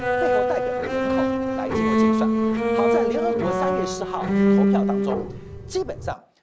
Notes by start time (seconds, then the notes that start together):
0.00 B3
0.86 C4
1.72 A3
2.56 A#3
3.41 F#3
4.26 G3